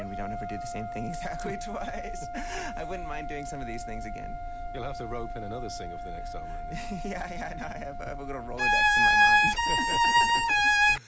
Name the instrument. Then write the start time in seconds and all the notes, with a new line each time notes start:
violin
0.00 F5
8.58 G#5
9.56 A#5
10.48 G#5